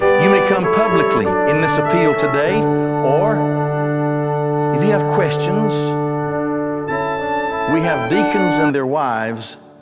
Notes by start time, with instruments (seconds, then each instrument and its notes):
0.00 tuba G3, trombone B3, horn G4, trumpet D5
0.61 tuba A3, trombone E4, horn A4, trumpet C#5
0.90 tuba G3
1.23 tuba F#3, trombone D4, trumpet D5
1.54 tuba D3
1.83 tuba A3, trumpet E5
2.14 trombone C#4
2.45 tuba D3, trombone D4, trumpet F#5
6.26 tuba D4
6.86 tuba C#4, trombone E4, trumpet A5
7.19 trombone D4
7.49 trombone E4
7.82 trumpet G5
8.10 tuba D4, trombone D4, trumpet F#5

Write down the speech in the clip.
You may come publicly in this appeal today, or if you have questions, we have deacons and their wives